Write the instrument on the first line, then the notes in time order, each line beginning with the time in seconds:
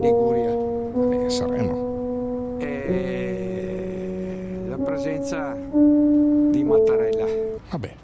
tuba
0.00 A#3
0.93 B3
2.87 F#3
4.77 C#4
5.72 D4
6.66 A3